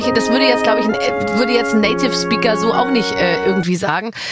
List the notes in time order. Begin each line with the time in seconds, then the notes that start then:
0.00 C4 D#4 G#4 D#5
0.88 C#4 F5
1.83 F3 C#5
2.70 F#3 A#4 F#5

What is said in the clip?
ich, das würde jetzt, glaube ich, ein, äh, würde jetzt ein Native Speaker so auch nicht äh, irgendwie sagen.